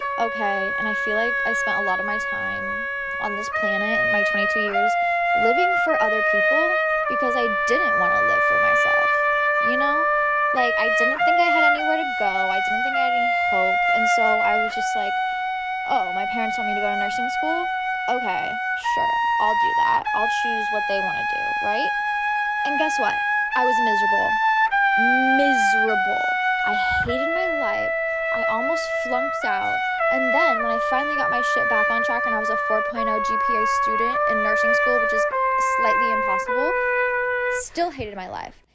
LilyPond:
\new Staff \with { instrumentName = "trumpet" } { \time 4/4 \tempo 4 = 51 cis''2. dis''4 | f''4 dis''4 d''2~ | d''4 dis''8 f''8 fis''4 f''4~ | f''8 fis''2.~ fis''8 |
ais''4 gis''2. | a''4 g''4 fis''4 e''4~ | e''4 fis''8 e''8 d''2 | cis''4 d''4 c''4 b'4 | }